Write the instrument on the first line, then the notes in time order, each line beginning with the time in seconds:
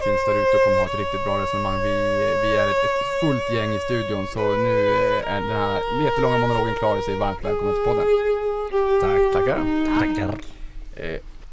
violin
0.00 C5
0.87 C#5
4.37 B4
5.22 A#4
7.43 G#4
8.70 G4
9.54 D#4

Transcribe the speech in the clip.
finns där ute och kommer ha ett riktigt bra resonemang. Vi, vi är ett, ett fullt gäng i studion så nu eh, är den här jättelånga monologen klar och säger varmt välkomna till podden. Tack. Tackar. Tackar. Eh,